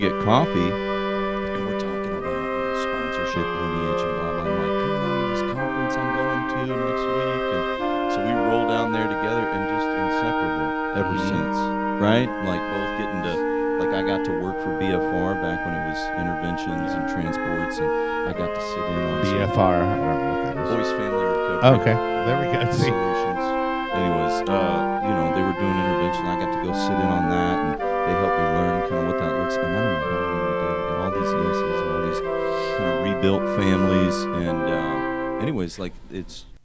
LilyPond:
<<
  \new Staff \with { instrumentName = "flute" } { \time 4/4 \tempo 4 = 54 d''2 dis''4 d''4~ | d''4 c''4 dis''4 f''4 | g''2 ais''4 gis''4~ | gis''4 g''2~ g''8 gis''8~ |
gis''8 dis''4 f''4 dis''4 f''8~ | f''8 g''4 f''8 g''4 a''4 | g''4 f''4 e''4 d''4~ | d''4 e''4 d''4 c''4 | }
  \new Staff \with { instrumentName = "oboe" } { \time 4/4 b'2 c''2 | b'4 g'4 c''4. ais'8~ | ais'2. c''4 | ais'2.~ ais'8 gis'8 |
ais'8 c''4. ais'8 a'8 ais'8 c''8~ | c''8 cis''8 c''4 ais'8 c''4. | b'8 cis''8 d''4 c''2 | b'4 c''4 b'4 g'4 | }
  \new Staff \with { instrumentName = "clarinet" } { \time 4/4 g'2. gis'4 | g'8 f'8 dis'4 g'4 f'4 | dis'1 | d'4 dis'2.~ |
dis'8 gis'8 fis'8 f'4 fis'4 f'8~ | f'4 e'8 f'4 e'8 f'8 e'8 | d'4 g'2 a'4 | g'2 f'4 e'4 | }
  \new Staff \with { instrumentName = "bassoon" } { \time 4/4 g2 c'4 f4 | g4 c4 c'4 d'4 | dis'2 g4 gis4 | ais4 dis4 dis'4 cis'8 c'8 |
ais8 gis4 cis'4 c'8 ais8 a8 | f8 ais8 c'8 a8 g8 c'8 f4 | g8 a8 b4 c'4 f4 | g8 f8 e8 c8 g4 c4 | }
>>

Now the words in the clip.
get coffee and we're talking about you know sponsorship lineage and blah blah i'm like coming down to this conference i'm going to next week and so we roll down there together and just inseparable ever Mhm. since right like both getting to like i got to work for bfr back when it was interventions Yeah. and transports and i got to sit in on BFR. I don't know what that is. Boyce family recovery Oh, okay, there we go. Solutions. Anyways, uh, you know, they were doing interventions. I got to go sit in on that, and they helped me learn kind of what that looks. And I don't know how many we did. We got all these yeses and all these kind of rebuilt families. And uh, anyways, like it's